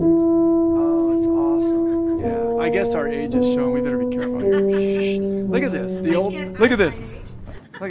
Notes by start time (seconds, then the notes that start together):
0.00 E4
2.22 A#3
3.32 B3
4.41 G3
5.47 F#3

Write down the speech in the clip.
church in Virginia. Oh, it's awesome. Yeah. I guess our age is showing. We better be careful here. Look at this. The old Look at this. Look